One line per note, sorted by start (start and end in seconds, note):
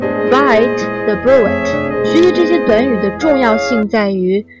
0.00 1.27 G#3
0.00 3.83 G#4
0.00 1.26 C5
0.00 1.27 D#5
1.27 1.91 C#4
1.27 1.91 C#5
1.27 1.90 E5
1.90 3.19 G#3
1.90 3.19 C5
1.90 3.17 D#5
3.19 3.83 C#4
3.19 3.83 C#5
3.19 3.83 F5